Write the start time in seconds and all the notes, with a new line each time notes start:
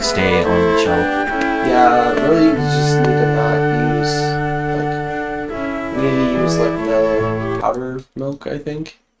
0.00 G#3 B3 B4 E5
0.22 D5
0.41 A3 E4 A4 C5
0.85 B3 D4 G5
1.07 G4
1.29 C#4 E4 A4
1.71 D4 F#5
1.91 D4
2.12 A3 E5
2.35 C#4
2.54 D3 D4 F#5
5.07 D4
5.48 C#4 E4 E5
5.93 G#3 B4 D5
6.34 E3 G#4
6.76 A3 A4 C#5
7.17 A2
7.40 G4